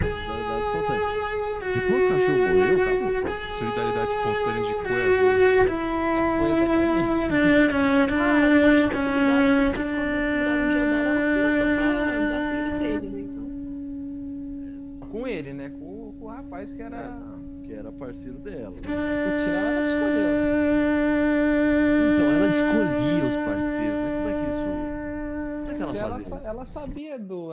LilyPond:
\new Staff \with { instrumentName = "cello" } { \time 4/4 \tempo 4 = 74 gis'2 fis'2 | gis'2 fis'4 e'4~ | e'4 d'8 cis'8 d'4 cis'4 | d'1 |
cis'1~ | cis'2.~ cis'16 d'8.~ | d'1~ | d'1 | }